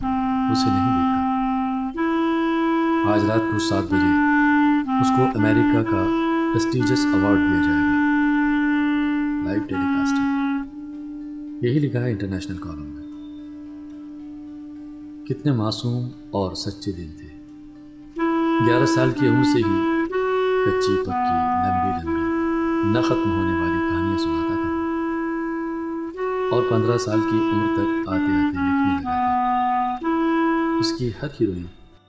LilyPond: \new Staff \with { instrumentName = "clarinet" } { \time 4/4 \tempo 4 = 62 c'2 e'2 | d'4 c'8 d'8 e'4 d'4~ | d'2 cis'4 d'4~ | d'1~ |
d'2~ d'8. e'4 d'16~ | d'16 e'8 fis'4 b4 e'4~ e'16~ | e'2. fis'4 | e'4 d'8 cis'8 b4 e'4 | }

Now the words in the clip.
اسے نہیں دیکھا۔ آج رات کو سات بجے، اس کو امریکہ کا پرسٹیجس ایوارڈ دیا جائے گا۔ لائیو ٹیلی کاسٹ ہے۔ یہی لکھا ہے انٹرنیشنل کالم میں۔ کتنے معصوم اور سچے دن تھے۔ گیارہ سال کی عمر سے ہی کچی پکی لمبی لمبی نہ ختم ہونے والی کہانیاں سناتا تھا وہ۔ اور پندرہ سال کی عمر تک آتے آتے لکھنے لگا تھا۔ اس کی ہر ہیروئن